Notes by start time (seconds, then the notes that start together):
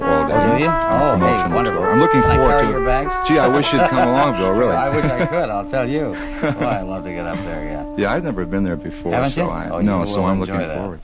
0.00 C#4
0.31 D4
0.61 E4
1.20 F#4
1.50 G4
1.82 A4
2.73 G4
3.04 F#4
3.63 E4
5.44 D4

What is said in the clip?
all day. Oh, do you? On oh, a hey, wonderful. tour. I'm looking Can forward I carry to. your bags? Gee, I wish you'd come along, Bill. Really. I wish I could. I'll tell you. Oh, I'd love to get up there. Yeah. Yeah, I've never been there before, Haven't so you? I oh, no, so I'm looking that. forward